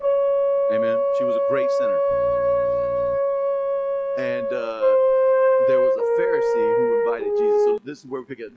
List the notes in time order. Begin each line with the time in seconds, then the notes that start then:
0.00 C#5
4.79 C5
5.98 A#4
7.19 G#4